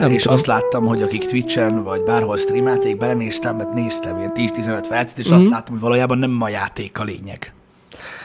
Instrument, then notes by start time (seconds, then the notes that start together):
horn
0.00 G4
0.24 A4
0.47 B4
0.78 A4
0.91 G4
1.15 F#4
1.40 E4
1.87 A4
2.31 G4
2.98 A4
3.25 E4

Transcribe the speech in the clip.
Nem és tudom. azt láttam, hogy akik Twitch-en vagy bárhol streamelték, belenéztem, mert néztem ilyen 10-15 percet, és Mhm. azt láttam, hogy valójában nem a játék a lényeg.